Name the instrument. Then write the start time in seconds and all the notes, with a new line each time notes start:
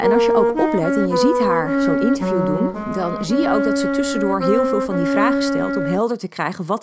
bassoon
0.00 A#3
0.54 D#4
0.81 C#4
1.09 B3
1.63 C#4
2.19 F#3
2.72 G#3
3.28 C#4
4.39 C4
4.88 C#4